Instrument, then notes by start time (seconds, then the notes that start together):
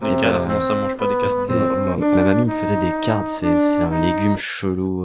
bassoon
0.00 C3
0.47 C4
0.98 B3
1.47 C4
2.00 D4
2.46 D#4
3.41 D4
3.89 D#4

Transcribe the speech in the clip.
Les Eh cadres, ben, non, ça mange pas des Non, non. Ma mamie me faisait des cardes, c'est c'est un légume chelou.